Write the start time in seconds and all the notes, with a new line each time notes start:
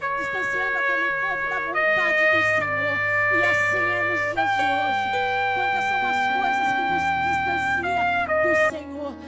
0.01 C#5
1.74 D#5
2.60 D5
4.36 G5
7.83 F5
8.27 D#5